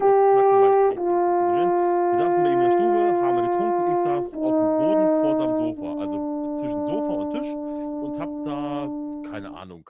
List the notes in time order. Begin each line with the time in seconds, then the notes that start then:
0.00 G4
0.96 F4
4.32 D#4
5.76 D4